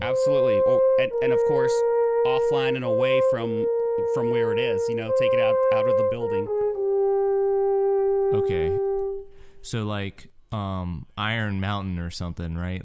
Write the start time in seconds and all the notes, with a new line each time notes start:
0.00 C5
1.10 A#4
2.82 C5
3.39 A#4
5.05 C5
6.19 A#4
6.46 G#4
6.74 G4